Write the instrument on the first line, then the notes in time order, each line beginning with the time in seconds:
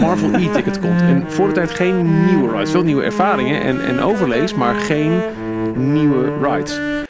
cello
0.01 G#2
0.41 G#3
0.62 G3
0.81 F3
1.22 D#3
1.65 A#3
2.05 G3
2.44 D#3
2.88 G#3
3.68 C#4
4.11 B3
4.30 A3
4.49 G#3
4.92 A3
5.34 A2
5.76 D3
6.67 D4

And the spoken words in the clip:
Marvel e-ticket komt. En voor de tijd geen nieuwe rides. Wel nieuwe ervaringen en, en overlays, maar geen nieuwe rides.